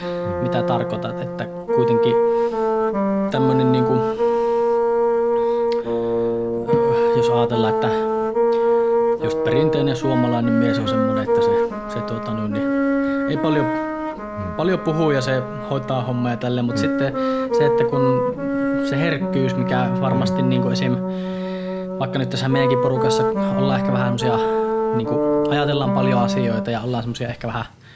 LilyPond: \new Staff \with { instrumentName = "bassoon" } { \time 4/4 \tempo 4 = 72 f2 ais4 a8 g8 | a4 ais2 ais,4 | ais4 a4 ais4 dis4 | dis'8 cis'8 c'8 ais8 gis4 cis'4 |
dis'4 gis2. | cis'8 c'8 ais8 b8 cis'4 fis4~ | fis2. b8 a8 | g4 a4 d4 g4 | }